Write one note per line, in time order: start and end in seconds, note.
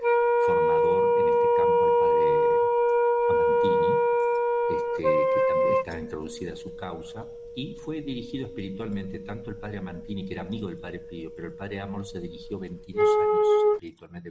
0.00 5.00 A#4
5.02 5.84 C5
5.84 12.92 A#4
12.93 13.76 G#4